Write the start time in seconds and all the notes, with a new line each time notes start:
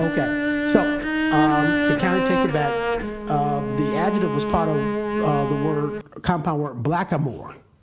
0.00 D4
1.02 D#4
1.50 D4
1.99 C4
2.49 A#3
3.00 G#3